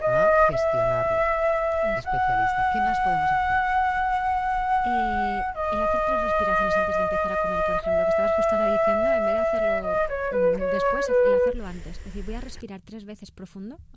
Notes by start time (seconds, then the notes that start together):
0.00 D#5
0.51 E5
2.04 F#5
5.55 D#5
7.82 E5
9.82 D#5
10.08 C#5
10.31 B4
10.58 C#5
11.06 B4